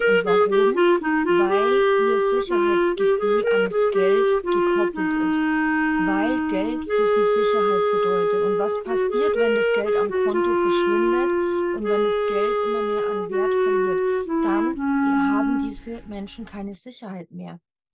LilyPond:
\new Staff \with { instrumentName = "clarinet" } { \time 4/4 \tempo 4 = 122 ais'8 gis'8 g'8 f'8 dis'8 f'8 g'4~ | g'4 f'4 g'8 gis'8 ais'8 gis'8 | g'4 f'4 dis'2~ | dis'2 gis'2~ |
gis'2 fis'8 gis'8 ais'4 | gis'8 fis'8 f'2. | gis'2. fis'4~ | fis'4 e'4 cis'2 | }